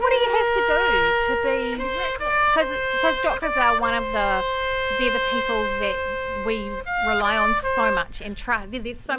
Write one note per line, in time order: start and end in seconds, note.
0.00 1.78 A#4
1.78 2.18 C5
2.19 2.59 D5
2.59 3.40 C5
3.41 3.81 D5
3.81 6.83 C5
6.85 7.23 F5
7.23 7.63 D5
7.63 8.03 C5